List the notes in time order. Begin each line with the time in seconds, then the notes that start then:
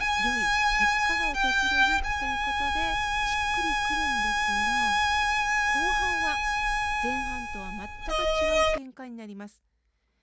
0.00 G#5
1.34 G5
2.04 G#5
8.08 D#5